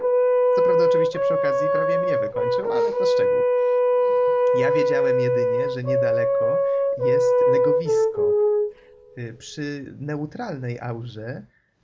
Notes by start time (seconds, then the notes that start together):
0.00 B4
1.13 C#5
2.34 B4
2.63 A#4
2.92 B4
5.84 C#5
6.99 B4
7.85 A4
8.14 G#4